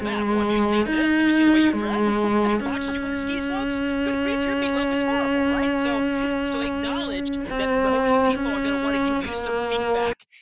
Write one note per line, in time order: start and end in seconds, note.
0.00 0.85 G#3
0.85 1.72 D#4
1.72 2.59 G#3
2.59 7.45 C#4
7.50 8.35 C4
8.35 9.23 C#4
9.24 10.13 A#3